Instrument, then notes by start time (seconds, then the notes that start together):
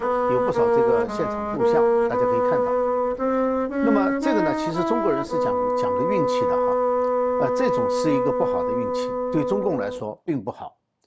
bassoon
0.00 B3
0.53 A#3
1.07 G#3
1.58 A#3
2.10 B3
3.17 C4
3.69 C#4
4.21 D#4
4.73 E4
5.28 B3